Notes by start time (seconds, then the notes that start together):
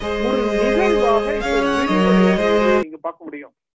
0.00 G#3 G#4 C5 D#5
1.40 C#4 C#5 F5
1.64 F#5
1.86 F#3 A#4 D#5
2.36 G#3 G#4 C5
2.61 F#4